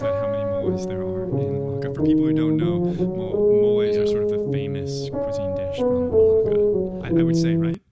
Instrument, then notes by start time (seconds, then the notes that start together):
tuba
0.00 C#4
0.64 F#3
1.31 C#3
1.98 D#3
2.60 F3
2.98 F#3
3.31 G#3
4.46 C#3
5.12 C#4
5.78 B3
6.11 A3
6.44 G#3
6.72 F#3
7.09 E3